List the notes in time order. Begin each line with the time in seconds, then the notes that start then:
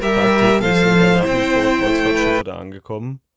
0.00 G3 G4 A#4 E5
0.59 F3 A4 C5 F5
1.20 C4 E4 G5
1.83 A3
2.14 B4